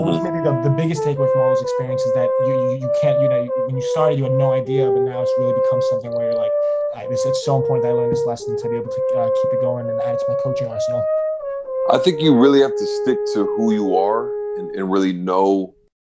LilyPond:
\new Staff \with { instrumentName = "horn" } { \time 4/4 \tempo 4 = 129 e'2 a'8 c''4 b'8 | c''2 d''4. c''8 | b'4 c''4 g'4 c''4~ | c''4 d''2 c''4 |
ais'2 gis'8 ais'8 c''4~ | c''4 cis''2 dis''4~ | dis''8 cis''8 c''4 ais'4 gis'4~ | gis'1 | }